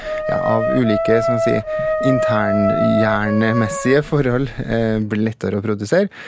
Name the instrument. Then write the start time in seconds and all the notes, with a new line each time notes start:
flute
0.00 D#5
0.81 E5
1.62 D#5
2.38 E5
3.22 C#5